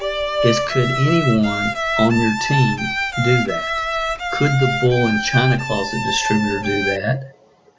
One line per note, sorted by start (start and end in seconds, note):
0.00 0.68 D5
0.68 1.38 E5
1.43 1.75 F5
1.75 2.10 E5
2.10 2.77 A5
2.77 3.12 G5
3.12 3.47 F5
3.48 4.17 E5
4.19 4.88 F5
4.90 5.58 G5
5.58 6.62 A5
6.63 6.97 G5